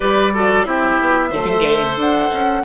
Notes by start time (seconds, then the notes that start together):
0.00 G3 G4 B4 D5
0.33 F#4 A4
0.64 C4 E4 G4 E5
1.00 B3
1.29 A3 A4 C5
1.96 D4 F#5
2.32 C#4